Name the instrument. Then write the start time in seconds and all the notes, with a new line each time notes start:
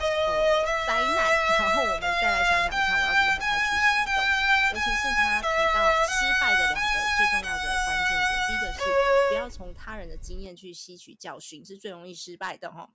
violin
0.00 D#5
0.66 E5
2.01 F5
2.71 G5
3.40 G#5
4.06 G5
4.75 G#5
5.42 E5
6.08 F#5
6.75 G#5
7.42 F#5
8.79 C#5